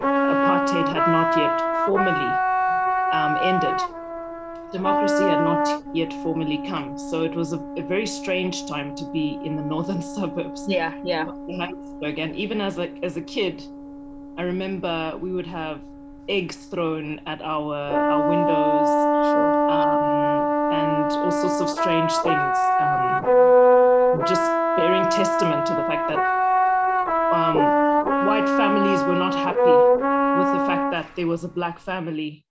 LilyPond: \new Staff \with { instrumentName = "trombone" } { \time 4/4 \tempo 4 = 62 cis'4 e'4 fis'2 | e'4 d'4 cis'2~ | cis'1~ | cis'1~ |
cis'2~ cis'8 d'4.~ | d'2~ d'8 e'8 fis'4 | b4 e'2 fis'4 | e'8 d'8 cis'4. b8 cis'4 | }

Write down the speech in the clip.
apartheid had not yet formally um, ended democracy had not yet formally come. So it was a, a, very strange time to be in the northern suburbs. Yeah, yeah. Of And even as a, as a kid, I remember we would have eggs thrown at our, our windows. Sure. Um, and all sorts of strange things, um, just bearing testament to the fact that um, white families were not happy with the fact that there was a black family